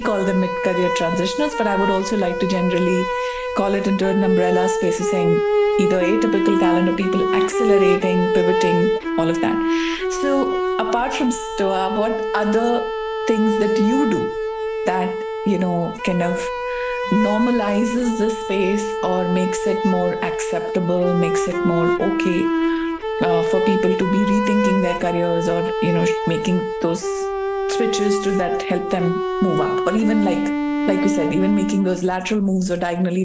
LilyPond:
\new Staff \with { instrumentName = "violin" } { \time 4/4 \tempo 4 = 60 b'4. ais'8 b'2 | a'4 gis'4 e'4 fis'8 g'8 | a'4 e'4 fis'4 a'4~ | a'1 |
b'2 a'2~ | a'4 g'8 f'8 e'4 a'4 | b'4 a'2 g'4~ | g'4 fis'4 d'2 | }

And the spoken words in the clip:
call them mid-career transitioners but i would also like to generally call it into an umbrella space of saying either atypical talent or people accelerating pivoting all of that. So apart from stoa what other things that you do that you know kind of normalizes the space or makes it more acceptable makes it more okay uh, for people to be rethinking their careers or you know making those switches to that help them move up or even like like we said even making those lateral moves or diagonally